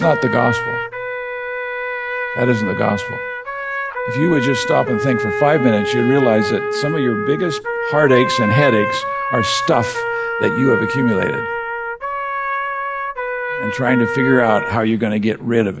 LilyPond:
\new Staff \with { instrumentName = "trumpet" } { \time 4/4 \tempo 4 = 130 ais'2 b'2~ | b'2.~ b'8 cis''8~ | cis''8 b'2 gis'4.~ | gis'1~ |
gis'8 ais'4 c''2 cis''8~ | cis''4 b'8 ais'2~ ais'8~ | ais'2 cis''2~ | cis''8 b'4. ais'2 | }